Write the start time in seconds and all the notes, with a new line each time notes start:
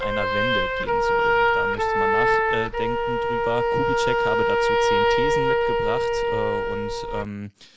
0.00 C5
0.86 A#4
1.77 A4
2.72 A#4